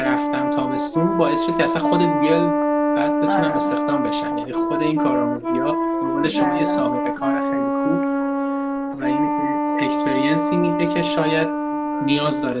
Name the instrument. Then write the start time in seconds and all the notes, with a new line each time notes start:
saxophone
0.00 D4
0.90 E4
1.77 D4
4.48 E4
4.93 D4
5.40 E4
6.29 D4
7.16 C#4
8.97 D4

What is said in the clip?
رفتم تابستون باعث شد که اصلا خود گوگل بعد بتونم آره. استخدام بشن یعنی خود این کارآموزی ها به شما یه بله. سابقه کار خیلی خوب و اینه که اکسپریانسی میده که شاید نیاز داره